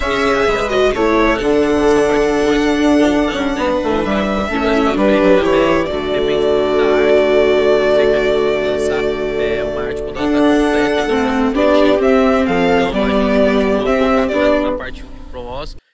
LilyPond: <<
  \new Staff \with { instrumentName = "violin" } { \time 4/4 \tempo 4 = 130 e''4. dis''8 cis''4 fis''4~ | fis''1~ | fis''8. e''2 b'4 cis''16~ | cis''8. d''2.~ d''16~ |
d''1~ | d''2 fis''2~ | fis''4 d''4 e''4 f''4 | d''2 e''4 d''4 | }
  \new Staff \with { instrumentName = "viola" } { \time 4/4 cis''4 b'4 a'2~ | a'2.~ a'8. b'16~ | b'4.~ b'16 a'8 e'16 fis'16 g'4~ g'16~ | g'8. fis'2.~ fis'16~ |
fis'1~ | fis'2 a'2~ | a'4 g'2 a'4 | g'1 | }
  \new Staff \with { instrumentName = "viola" } { \time 4/4 gis'4. fis'8 e'4 d'4~ | d'1~ | d'4.~ d'16 cis'4 d'4 e'16~ | e'8. a2.~ a16~ |
a1~ | a2 d'2 | c'4 d'4 c'2 | b2 c'4 d'4 | }
  \new Staff \with { instrumentName = "bassoon" } { \time 4/4 cis'4 gis4 a4 d4~ | d2 d'4~ d'16 cis'8 b16~ | b16 a8 g4 a4 g8 fis8 e16~ | e8. d2.~ d16~ |
d1~ | d2 d'2 | a4 b4 c'4 f4 | g2 c'4 b4 | }
>>